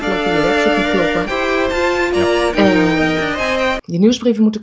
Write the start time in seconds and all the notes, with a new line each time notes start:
0.00 D4 A4 D5 F5
0.84 A#4
1.26 E4 G4 C5 G5
1.69 F4 A5
2.11 A#3 D5 A#5
2.52 D#4 A#4 G5
2.93 A#4 D#5
3.19 D4
3.33 C4 C5 G#5
3.57 G5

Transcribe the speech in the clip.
kloppen, je webshop moet kloppen. Ja. Um, je nieuwsbrieven moeten.